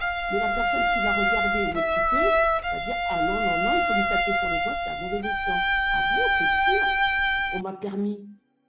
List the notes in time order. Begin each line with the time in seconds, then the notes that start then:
0.00 F5
1.75 E5
2.62 F5
5.21 G5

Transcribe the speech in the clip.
mais la personne qui va regarder ou écouter va dire Ah non, non, non, il faut lui taper sur les doigts, c'est à mauvais escient. Ah bon, t'es sûr? On m'a permis.